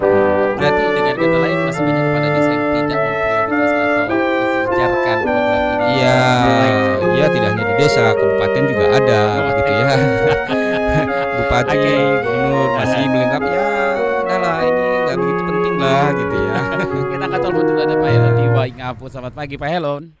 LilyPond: <<
  \new Staff \with { instrumentName = "trumpet" } { \time 4/4 \tempo 4 = 103 g'4 d''4 e''4 f''4~ | f''4 e''4 f''4 g''4 | a''4 g''4 f''4 dis''4 | gis''4 f''4 dis''2 |
f''4 fis''4 gis''4 f''4 | dis''8 f''8 fis''8 ais''8 gis''4 f''4 | fis''8 e''8 dis''4 cis''4. b'8 | ais'4 gis'4 fis'4 f'4 | }
  \new Staff \with { instrumentName = "horn" } { \time 4/4 d'4 a'4 b'8 cis''8 d''4~ | d''4 e''4 d''4 c''4~ | c''4 d''2 c''4~ | c''4 cis''2 c''4 |
cis''2 dis''4 cis''4 | c''4 cis''4 dis''4 cis''4~ | cis''4 b'4 gis'2~ | gis'8 fis'4 f'4 dis'4 d'8 | }
  \new Staff \with { instrumentName = "trombone" } { \time 4/4 b4 d'4 g'4 a'4~ | a'2. g'4 | f'8 e'8 d'2 g'4 | gis'4 ais'2 gis'4~ |
gis'4 ais'4 gis'2~ | gis'4 fis'8 f'8 dis'4 gis'4 | fis'2 gis'4 cis'4~ | cis'4.~ cis'16 b16 ais2 | }
  \new Staff \with { instrumentName = "tuba" } { \time 4/4 g4 fis4 e4 d4 | d'4 cis'4 d'4 e'4 | f'4 b2 c'4 | f4 ais8 gis8 g4 gis4 |
cis'4 c'8 ais8 c'4 cis'4 | gis4 ais4 c'4 cis'4 | ais4 b4 f2 | fis4 cis4 dis4 ais,4 | }
>>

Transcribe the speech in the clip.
Okay. Mm -mm. Berarti dengan kata lain masih banyak kepala desa yang tidak memprioritaskan atau mensejarkan program ini. Iya, iya tidak hanya di desa, kabupaten juga ada oh, begitu ya. Bupati, okay. gubernur masih uh-huh. melengkap ya udahlah ini nggak begitu penting lah gitu ya. Kita angkat telepon dulu ada Pak yeah. Helon di Waingapu. Selamat pagi Pak Helon.